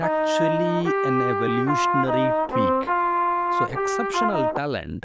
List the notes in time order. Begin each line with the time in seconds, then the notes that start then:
0.02 D#4
0.84 G4
1.67 F4
2.07 D#4
2.51 C4
2.86 F4
3.75 G4
4.13 F4
4.32 D#4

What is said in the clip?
actually an evolutionary tweak so exceptional talent